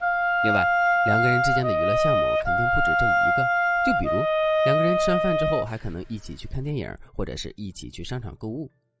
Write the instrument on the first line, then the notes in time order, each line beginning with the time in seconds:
clarinet
0.00 F5
1.61 D#5
2.44 F5
4.03 D#5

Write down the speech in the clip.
另外，两个人之间的娱乐项目肯定不止这一个。就比如，两个人吃完饭之后，还可能一起去看电影，或者是一起去商场购物。